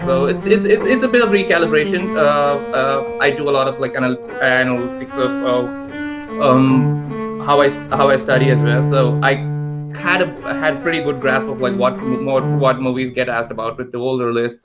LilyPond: \new Staff \with { instrumentName = "double bass" } { \time 4/4 \tempo 4 = 150 f4 g4 a4 ais4 | a8 g8 a4 ais2~ | ais2~ ais8. b4 c'16~ | c'8. cis'2 d'4 a16~ |
a8. d4 a4 d'4 a16~ | a8. d2.~ d16~ | d4 d'4 cis'4 b4 | a4 g4 a4 d4 | }